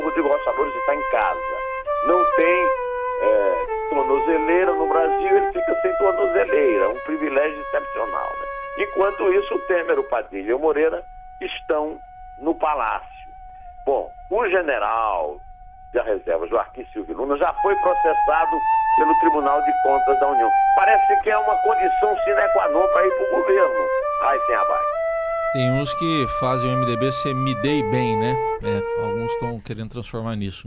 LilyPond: \new Staff \with { instrumentName = "flute" } { \time 4/4 \tempo 4 = 65 c''2 d''8 c''8 b'4 | a'4 g'4 e''4 c''8 cis''8~ | cis''2. fis''4~ | fis''1~ |
fis''2. gis''4 | a''4 fis''4 g''4 fis''4 | e''8 d''8 c''4 d''4 e''4 | d''2 a'4 ais'4 | }